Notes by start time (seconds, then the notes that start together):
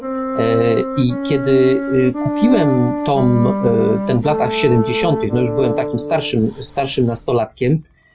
0.00 C4
1.07 C#4
2.12 D4
3.13 G3
4.22 A3
5.26 D3